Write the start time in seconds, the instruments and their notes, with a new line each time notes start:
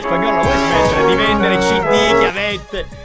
0.00 bassoon C#3, trombone E4, flute G#4, trumpet C#5
0.47 bassoon C#4
0.71 bassoon B3, trombone D#4
0.92 bassoon A#3, trombone C#4, flute F#4
1.17 bassoon G#3, flute G#4
1.38 bassoon F#3, flute A#4, trumpet F#5
1.82 bassoon G#3, trombone B3, flute G#4, trumpet E5
2.07 bassoon A#3, trombone C#4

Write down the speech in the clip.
Spagnolo, vuoi smettere di vendere CD, chiavette?